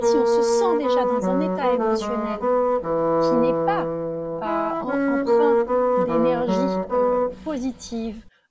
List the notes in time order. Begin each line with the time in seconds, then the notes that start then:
0.00 A#3
0.81 B3
1.21 F#3
1.60 B3
1.77 A3
1.99 G#3
2.39 B3
2.82 E3
4.43 E4
4.86 C#4
5.25 A#3
5.66 B3
6.07 E3
6.46 F#3
6.88 B3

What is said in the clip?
Si on se sent déjà dans un état émotionnel qui n'est pas emprunt d'énergie positive,